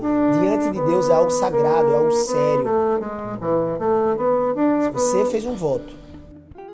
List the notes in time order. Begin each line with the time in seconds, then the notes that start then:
0.00 D4
0.74 B3
1.51 A#3
2.26 B3
2.63 A3
2.99 G#3
3.40 E3
3.78 A3
4.16 B3
4.54 D4
4.93 B3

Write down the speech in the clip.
Diante de Deus é algo sagrado, é algo sério. Se você fez um voto,